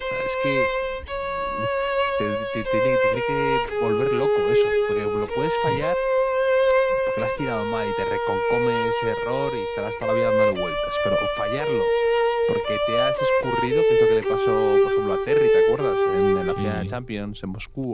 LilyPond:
\new Staff \with { instrumentName = "violin" } { \time 4/4 \tempo 4 = 114 c''2 cis''2~ | cis''4 c''4 ais'4 gis'4~ | gis'2 ais'4 c''4~ | c''2 ais'2~ |
ais'2. c''4 | d''2 ais'2 | d''4 c''8 ais'8 a'4 g'4~ | g'4 a'4 g'2 | }